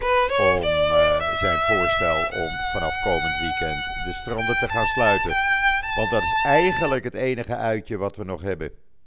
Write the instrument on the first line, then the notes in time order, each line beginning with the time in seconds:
violin
0.01 B4
0.29 C#5
0.62 D5
1.20 E5
2.31 F#5
4.38 G5
4.69 A5
5.29 G5
5.82 A5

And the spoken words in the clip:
om zijn voorstel om vanaf komend weekend de stranden te gaan sluiten. Want dat is eigenlijk het enige uitje wat we nog hebben.